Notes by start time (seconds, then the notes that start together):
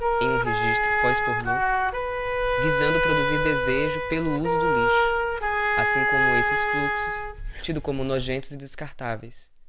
0.00 A#4
0.45 G#4
1.44 F#4
1.92 B4
4.44 A#4
5.41 G#4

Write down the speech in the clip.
em um registro pós-pornô, visando produzir desejo pelo uso do lixo, assim como esses fluxos, tido como nojentos e descartáveis,